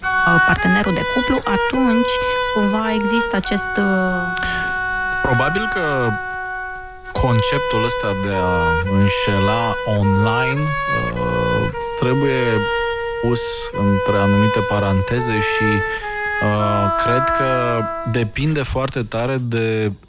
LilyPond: \new Staff \with { instrumentName = "oboe" } { \time 4/4 \tempo 4 = 105 fis'4 gis'8 b'4 ais'8 b'4~ | b'4 ais'4 fis'2~ | fis'1~ | fis'8 b'2 ais'4 b'8~ |
b'4. ais'4 cis''4 b'8~ | b'8 ais'2.~ ais'8 | b'2~ b'8 a'4. | gis'4 e'2. | }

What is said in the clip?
uh, partenerul de cuplu, atunci cumva există acest... Uh, Probabil că conceptul ăsta de a înșela online trebuie pus între anumite paranteze și uh, cred că depinde foarte tare de